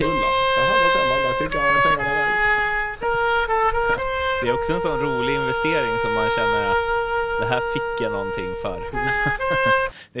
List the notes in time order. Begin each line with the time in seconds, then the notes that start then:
0.00 C5
1.50 C#5
1.98 G#4
3.01 A#4
3.47 A4
3.73 A#4
3.97 C5
4.46 A#4
8.92 G#4
9.39 C5